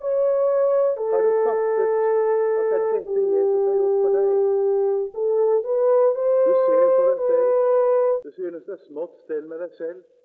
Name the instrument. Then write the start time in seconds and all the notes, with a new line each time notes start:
horn
0.00 C#5
0.96 A4
3.06 G4
5.13 A4
5.63 B4
6.14 C5
7.17 B4